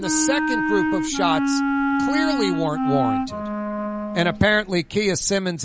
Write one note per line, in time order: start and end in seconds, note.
0.00 1.09 D#4
1.10 2.71 C#4
2.71 3.26 C4
3.26 4.35 G#3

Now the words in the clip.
the second group of shots clearly weren't warranted. And apparently Kia Simmons